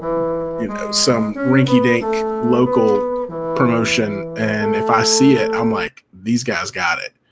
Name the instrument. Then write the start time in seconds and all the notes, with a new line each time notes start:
bassoon
0.00 E3
0.67 G#3
1.34 C#4
1.65 B3
2.00 A3
2.63 B3
3.28 E3
4.58 A3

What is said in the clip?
you know some rinky dink local promotion and if i see it i'm like these guys got it